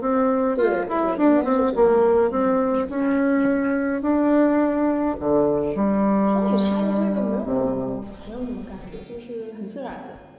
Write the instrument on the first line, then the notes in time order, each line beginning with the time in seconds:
bassoon
0.00 C4
0.57 F4
0.89 E4
1.17 D4
1.44 C4
1.75 A#3
2.30 C4
2.89 C#4
4.01 D4
5.19 D3
5.75 G3
7.43 C3